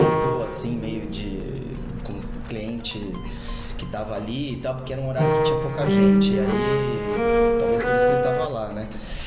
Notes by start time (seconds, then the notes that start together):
0.00 D#3
0.63 A#3
5.18 D#3
5.84 G3
6.51 G#3
7.16 A#3
7.82 B3